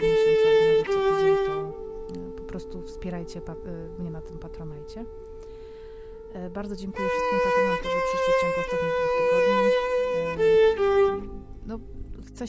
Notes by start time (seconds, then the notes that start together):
0.00 A4
0.86 G4
1.68 A4
6.96 B4
7.83 C5
8.67 B4
10.36 A4
10.77 G4